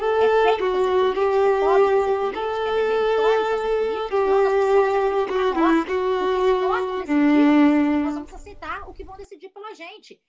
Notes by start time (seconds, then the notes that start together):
0.00 A4
0.59 F#4
1.15 G4
2.34 A4
4.10 G4
5.29 F#4
5.55 E4
5.88 F#4
7.05 D4